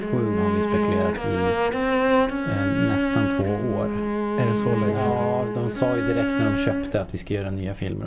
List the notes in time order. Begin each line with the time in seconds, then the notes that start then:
0.00 G#3
1.16 A#3
1.72 C4
2.29 C#4
3.45 G#3
5.75 C#4